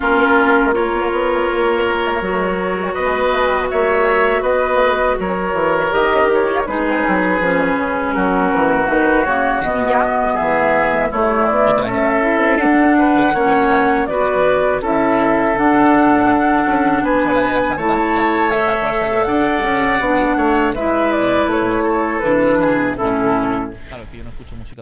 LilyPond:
<<
  \new Staff \with { instrumentName = "flute" } { \time 4/4 \tempo 4 = 81 ais'4 cis''2. | dis''4 e''4 dis''4 cis''4 | dis''8 cis''8 b'2 ais'4 | b'8 cis''8 dis''4 e''4 cis''8 d''8 |
e''4 fis''2 d''4 | e''4 fis''2 gis''4 | a''4 e''4 fis''2 | e''8 d''8 cis''4 b'4 a'4 | }
  \new Staff \with { instrumentName = "oboe" } { \time 4/4 f'4 ais'2. | b'4 cis''4 b'4 ais'4~ | ais'4 gis'2 fis'4~ | fis'2 gis'4 e'4 |
a'4. b'8 cis''4 b'4 | a'2. b'4 | cis''2 d''4. cis''8 | b'4. a'4 gis'8 e'4 | }
  \new Staff \with { instrumentName = "clarinet" } { \time 4/4 cis'4 f'2 fis'4~ | fis'1 | g'4 dis'4 cis'2 | dis'8 ais8 b2 a4~ |
a8 e'8 d'4 cis'4 fis'4 | e'4 d'2. | e'4 a'2 d'4 | e'2 d'4 cis'4 | }
  \new Staff \with { instrumentName = "bassoon" } { \time 4/4 ais4. b8 ais4 fis4 | b4 ais4 b4 fis8 e8 | dis4 gis8 fis8 f8 cis8 fis8 e8 | dis8 cis8 b,4 e4 a8 b8 |
cis'4 d'4 ais4 b4 | cis'4 d'4. cis'8 b4 | a2 d'8 cis'8 b8 a8 | gis4 a4 e4 a,4 | }
>>